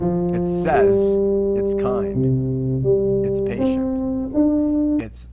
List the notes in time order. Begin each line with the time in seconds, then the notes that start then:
0.00 F3
0.72 G3
2.14 C3
2.82 G3
3.58 C4
4.33 D4